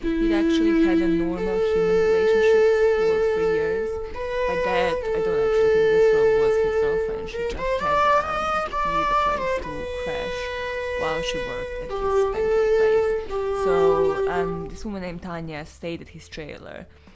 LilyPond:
\new Staff \with { instrumentName = "viola" } { \time 4/4 \tempo 4 = 131 e'2. a'4~ | a'1~ | a'4 b'2 a'4~ | a'1 |
ais'8 c''8 d''4 dis''4 d''4~ | d''8 c''8 b'2.~ | b'2 g'4 a'4~ | a'4 g'2. | }